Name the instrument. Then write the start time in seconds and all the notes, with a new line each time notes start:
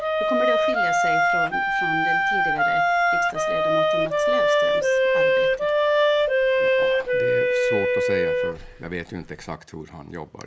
clarinet
0.00 D#5
0.74 F5
1.50 G5
2.57 F5
3.34 D#5
4.09 D5
4.81 C5
5.58 D5
6.27 C5
7.06 B4